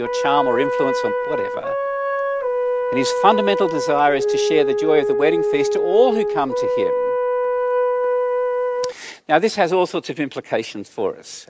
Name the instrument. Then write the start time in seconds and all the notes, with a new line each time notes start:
horn
0.02 B4
1.62 C#5
2.41 B4
4.07 G#4
6.48 B4